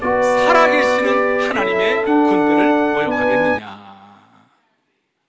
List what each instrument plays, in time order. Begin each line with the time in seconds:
0.00 tuba B3, trombone F#4, horn B4, trumpet D5
1.01 trombone G4
1.53 tuba C#4, trombone E4, horn A4, trumpet E5
2.05 tuba D4, trombone D4, trumpet F#5
3.06 tuba B3, horn B4, trumpet G#5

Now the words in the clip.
살아계시는 하나님의 군대를 모욕하겠느냐?